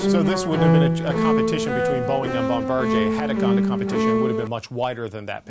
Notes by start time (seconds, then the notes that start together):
0.00 G3
0.26 F#3
0.55 E3
1.13 A3
1.66 B3
2.26 C4
2.79 A3
3.34 G3
3.93 A3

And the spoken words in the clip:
So this wouldn't have been a, a competition between Boeing and Bombardier. Had it gone to competition, it would have been much wider than that.